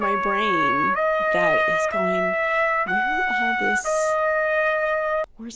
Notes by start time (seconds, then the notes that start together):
0.00 C#5
0.95 D#5
1.91 E5
2.87 F#5
3.84 D#5